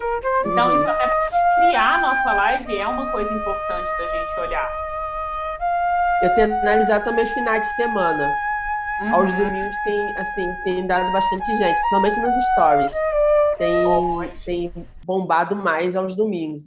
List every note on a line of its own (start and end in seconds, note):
0.00 0.22 A#4
0.22 0.43 C5
0.43 0.85 D5
0.85 1.29 D#5
1.31 1.72 F5
1.72 2.60 G5
2.65 5.59 D#5
5.59 6.46 F5
6.47 6.91 F#5
6.91 10.93 G#5
10.93 11.37 A#5
11.39 11.82 G#5
11.82 12.04 A#5
12.04 12.24 G#5
12.24 12.68 F#5
12.68 12.90 F5
12.91 13.12 D#5
13.12 13.56 D5
13.58 14.01 D#5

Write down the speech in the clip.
Então, Uhum. isso até para a gente criar a nossa live é uma coisa importante da gente olhar. Eu tenho analisado também os finais de semana. Aos Uhum. domingos tem, assim, tem dado bastante gente, principalmente nos stories. Tem, Ótimo. tem bombado mais aos domingos.